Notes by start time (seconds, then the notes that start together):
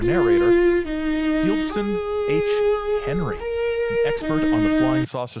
0.01 F4
0.85 D#4
1.69 G#4
3.40 A#4
4.21 D#4